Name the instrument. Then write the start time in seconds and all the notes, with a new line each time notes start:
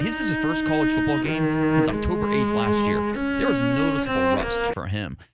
cello
0.00 D#4
1.27 D#3
1.91 G#3
3.15 C#4
4.06 C4
4.42 A#3